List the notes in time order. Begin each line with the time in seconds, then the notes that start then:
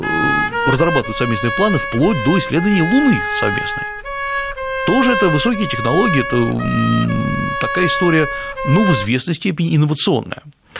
0.02 G#4
0.51 A#4
0.77 C5
1.02 C#5
2.01 C5
2.54 G#4
4.03 C#5
4.56 C5
5.52 C#5
6.58 D#5
7.07 C#5
8.55 C5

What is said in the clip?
разрабатывают совместные планы вплоть до исследований Луны совместной. Тоже это высокие технологии, это такая история, ну, в известной степени инновационная.